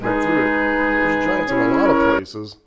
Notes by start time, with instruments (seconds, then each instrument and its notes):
0.00 bassoon G#3, clarinet D#4, oboe G#4, flute B4
1.46 bassoon C#4, clarinet E4, flute C#5
1.84 oboe A#4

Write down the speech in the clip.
go back through it, there's giants in a lot of places.